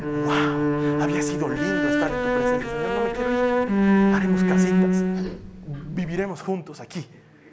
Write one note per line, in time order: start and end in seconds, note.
0.00 1.56 D3
1.56 2.08 D4
2.08 2.61 B3
2.62 3.15 A#3
3.15 3.67 B3
3.67 4.19 G3
4.20 5.25 F#3